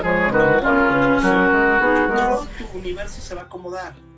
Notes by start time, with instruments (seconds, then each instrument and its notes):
0.00 bassoon F3, clarinet G#3, oboe G#4, flute C#5
0.31 bassoon D#3, oboe F#4, flute B4
0.61 bassoon C#3, clarinet C#4, oboe F4, flute A#4
0.91 flute B4
1.21 bassoon F#3, oboe F#4, flute A#4
1.51 bassoon G#3
1.79 bassoon B3, clarinet D#4, flute G#4
2.07 bassoon G#3, clarinet B3, flute A#4
2.26 flute B4